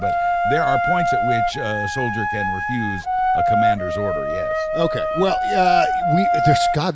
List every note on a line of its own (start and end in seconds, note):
0.00 1.50 F5
1.52 3.02 G#5
3.03 3.37 F#5
3.37 3.74 F5
3.76 5.26 D#5
5.26 6.00 F#5
6.00 6.75 F5